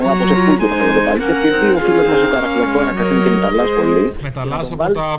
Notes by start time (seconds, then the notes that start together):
0.00 F#3 F#4 C#5 A#5
0.32 F4
0.57 G#3 D#4 C5 G#5
1.17 A#3 C#4 A#4 F#5
1.48 C4 D#4
1.75 F4 G#4 F5
1.81 C#4
2.04 C4 D#4
2.33 A#3 C#4 C#5
2.64 G#3
2.91 F#3 A#4 D#5
3.54 G#3 G#4 C5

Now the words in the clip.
από σεπούλτουρα θέλω να το βάλει. Επειδή ο φίλος μας ο Καραφλοκόρακας είναι και μεταλλάς πολύ. Μεταλλά να τον από βάλεις- τα